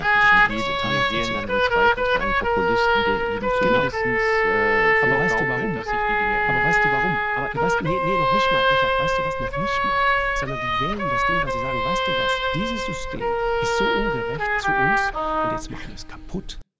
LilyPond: \new Staff \with { instrumentName = "oboe" } { \time 4/4 \tempo 4 = 123 gis'4 cis''2 b'8 ais'8 | b'8 cis''8 ais'2 b'4 | a'1 | gis'2.~ gis'8 ais'8 |
c''2.~ c''8 cis''8~ | cis''4. dis''4 cis''4 c''8~ | c''2. ais'4~ | ais'4. gis'8 g'4 dis'4 | }